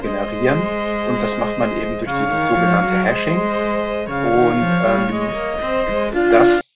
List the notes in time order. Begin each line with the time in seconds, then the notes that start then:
0.00 G#3 G#4 C5 D#5
2.05 C#3 C#5 F5
2.28 D#3
2.56 F3
2.81 F#3
3.05 G#3 C5 D#5
4.06 C#3 C#5 F5
4.34 D#3
4.60 F3
4.83 G3
5.10 G#3 D#5
5.32 A#3
5.61 C4 C5
5.88 G#3
6.12 D4 F4 F5